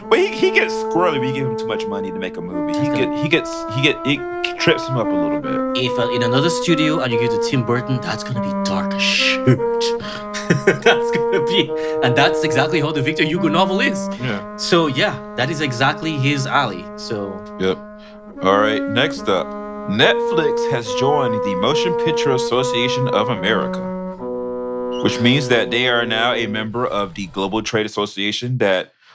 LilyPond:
\new Staff \with { instrumentName = "bassoon" } { \time 4/4 \tempo 4 = 72 a2. d'4 | e'4 f'8 e'8 d'8 c'8 b4 | c'8 ais8 gis4 g4 c'8 ais8 | gis4 ais4 dis2 |
g4 gis2.~ | gis2 cis'4 gis4 | ais4 b4 ais4 b4 | fis4 b,2. | }